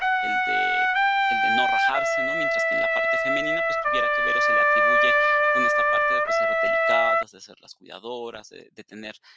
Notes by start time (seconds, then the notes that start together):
0.00 F#5
0.95 G5
1.94 E5
3.84 D5
6.26 E5